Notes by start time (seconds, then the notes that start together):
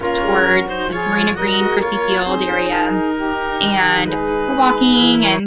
0.00 A#3 C#4 F4 A#4
0.22 G#3
0.45 F#3 F#4
0.68 D#4 C5
0.88 F3 F4 G#4 C#5
1.35 F#3 F#4 A#4 D#5
1.59 G#3
1.80 A#3 F4 C#5
2.23 C4 D#4 G#4 C5
2.49 C#4
2.69 D#4 A#4
3.16 G4
3.59 D#3
4.05 G#3 G#4 B4
4.95 E3 E4
5.17 A#4 C#5